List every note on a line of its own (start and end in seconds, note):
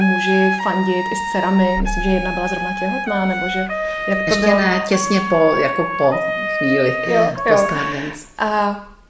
0.00 0.59 G#5
0.59 1.81 A#5
1.84 3.06 G#5
3.06 3.68 F#5
3.68 4.91 D#5
4.91 6.11 C#5
6.11 7.33 D#5
7.35 7.96 C#5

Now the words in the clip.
muži fandit i s dcerami. Myslím, že jedna byla zrovna těhotná, nebo že jak to Ještě bylo? ne, těsně po, jako po chvíli, jo, po jo. Stardance. A